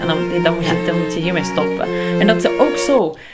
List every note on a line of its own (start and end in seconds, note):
0.00 1.20 F3
0.00 0.59 F4
0.00 0.60 A#4
0.00 0.27 C5
0.27 0.58 A#4
0.58 1.20 D#4
0.58 1.19 A4
0.58 1.19 C5
1.19 1.80 F#3
1.19 1.80 C#4
1.19 1.80 A#4
1.25 1.82 A#4
1.81 2.42 F3
1.81 2.98 F4
1.81 2.41 A4
1.81 2.41 C5
2.41 2.98 A#3
2.41 2.98 A#4
2.41 2.98 C#5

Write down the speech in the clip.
En dan, dan, moet, je, ja. dan moet je hiermee stoppen. En dat ze ook zo